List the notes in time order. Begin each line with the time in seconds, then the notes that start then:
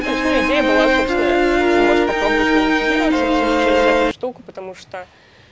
0.00 C4 D#4 C5 G#5
0.54 G5
1.06 D4 F4 F5
1.59 A#4
2.06 D#4 G5
3.10 A3 C5 F5